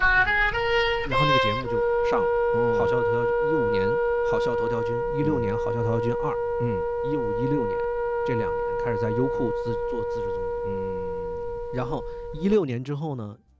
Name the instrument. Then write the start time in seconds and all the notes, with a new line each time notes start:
oboe
0.00 F#4
0.25 G#4
0.52 A#4
1.10 C5
1.63 A#4